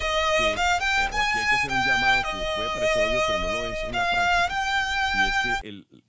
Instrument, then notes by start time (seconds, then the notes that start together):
violin
0.00 D#5
0.56 F5
0.80 G5
1.12 G#5
1.68 G5
2.23 D#5
3.93 F5
4.49 G5